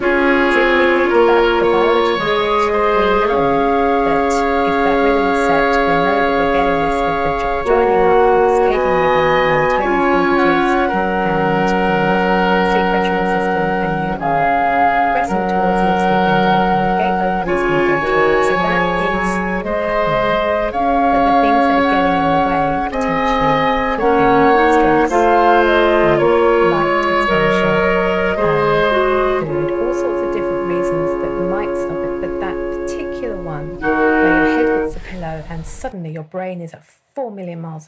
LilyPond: <<
  \new Staff \with { instrumentName = "flute" } { \time 4/4 \tempo 4 = 55 cis''2 dis''4 f''4~ | f''2. fis''4 | gis''4. fis''2~ fis''8~ | fis''4 f''4 fis''2 |
gis''2 dis''4 f''4 | fis''4 gis''4 fis''4 f''8 dis''8 | cis''4 dis''2 cis''4~ | cis''2. ais'4 | }
  \new Staff \with { instrumentName = "oboe" } { \time 4/4 gis'4 ais'8 cis''4 c''8 cis''4~ | cis''1 | dis''4 cis''4 ais'2~ | ais'4 gis'4 ais'2 |
cis''2 c''4 cis''4~ | cis''4 dis''4 cis''4 c''4 | cis''2 c''4 gis'4~ | gis'2. fis'4 | }
  \new Staff \with { instrumentName = "clarinet" } { \time 4/4 f'2 gis'2~ | gis'2. fis'4~ | fis'4 f'4 cis'2~ | cis'1 |
f'8 fis'8 gis'2.~ | gis'2 cis'8 dis'8 f'4~ | f'4 ais'4 gis'8 fis'8 f'4~ | f'2. dis'4 | }
  \new Staff \with { instrumentName = "bassoon" } { \time 4/4 cis'8 c'8 ais4 gis4 cis'4~ | cis'2. ais4 | b4 cis'4 fis2~ | fis4 cis4 fis2 |
cis8 dis8 f8 fis8 gis4 cis'4~ | cis'4 c'4 ais4 a4 | ais8 gis8 fis4 gis4 cis4~ | cis2. dis4 | }
>>